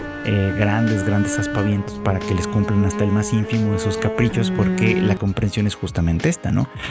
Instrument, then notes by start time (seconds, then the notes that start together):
cello
0.00 D4
1.72 G#3
3.43 A3
4.32 F#3